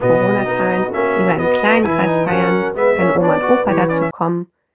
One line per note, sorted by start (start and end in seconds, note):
0.00 0.46 B2
0.00 0.44 B3
0.00 1.83 F#4
0.00 0.93 D#5
0.44 0.92 B3
0.44 0.90 D#4
0.93 1.37 A#3
0.93 1.37 C#4
0.93 1.38 E5
1.37 1.82 B3
1.37 1.83 B3
1.37 1.82 D#5
1.82 2.29 E3
1.82 2.06 E4
1.82 2.29 B4
1.82 2.26 G#5
2.06 2.29 D#4
2.26 2.74 F#3
2.26 2.74 C#4
2.26 2.74 A#4
2.26 2.72 F#5
2.74 2.97 G#3
2.74 2.97 B3
2.74 2.95 B4
2.74 3.22 E5
2.95 3.18 A#3
2.95 3.20 C#4
2.95 3.41 C#5
3.18 3.64 B3
3.18 3.41 D4
3.18 3.68 D5
3.41 3.64 F#4
3.41 4.11 B4
3.67 4.11 E3
3.67 3.89 G4
3.67 3.88 C#5
3.88 4.11 C#4
3.88 4.00 D5
4.01 4.11 E5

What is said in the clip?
Corona-Zahlen? Lieber im kleinen Kreis feiern? Können Oma und Opa dazu kommen?